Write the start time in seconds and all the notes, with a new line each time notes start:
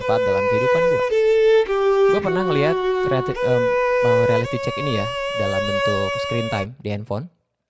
0.00 B4
1.10 A4
1.67 G4
2.25 F#4
3.35 B4
4.43 C#5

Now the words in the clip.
manfaat dalam kehidupan gue. Gue pernah ngeliat reality, um, reality check ini ya dalam bentuk screen time di handphone.